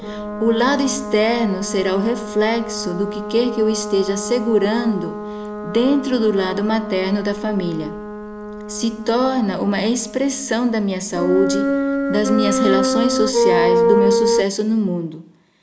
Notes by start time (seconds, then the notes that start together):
0.00 G#3
11.13 C#4
12.22 C4
13.32 A#3